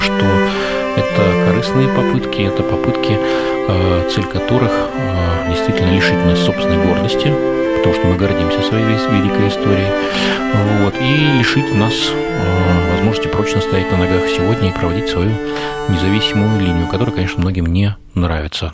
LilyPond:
<<
  \new Staff \with { instrumentName = "violin" } { \time 4/4 \tempo 4 = 110 d''1 | c''1 | d''4 e''2 d''4~ | d''4 c''2 d''4 |
e''4 d''2 e''8 f''8 | g''4 a''4 f''2 | e''1 | fis''1 | }
  \new Staff \with { instrumentName = "violin" } { \time 4/4 b'4 c''2 b'4 | g'1~ | g'2 a'2 | g'2 a'4 g'4~ |
g'1 | c''8 ais'8 a'2.~ | a'1~ | a'1 | }
  \new Staff \with { instrumentName = "viola" } { \time 4/4 g'2 a'4 g'8 f'8 | e'1 | d'4 c'2. | b4 e'2 d'4 |
c'4 b8 c'8 d'8 b8 c'8 d'8 | e'2. d'4~ | d'4 cis'2. | d'1 | }
  \new Staff \with { instrumentName = "cello" } { \time 4/4 g4 c'4 f4 g4 | c2. c'4 | b4 c'8 b8 a8 g8 f4 | g4 c4 a4 b4 |
c'4 g8 a8 b8 g8 c'4 | c4 cis4 d8 e8 f8 g8 | a1 | d1 | }
>>